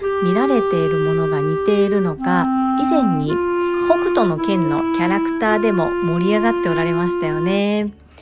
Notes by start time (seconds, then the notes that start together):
0.00 G4
2.17 C4
3.26 F4
4.35 E4
5.45 F4